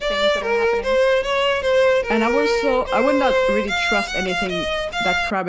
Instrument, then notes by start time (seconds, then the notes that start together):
violin
0.01 D5
0.41 A#4
0.83 C5
1.23 C#5
1.62 C5
2.02 A#4
2.86 C5
3.67 F5
4.07 F#5
4.28 F5
4.48 D#5
4.92 F5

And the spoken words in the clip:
things that are happening. And I would so I would not really trust anything that Crabbe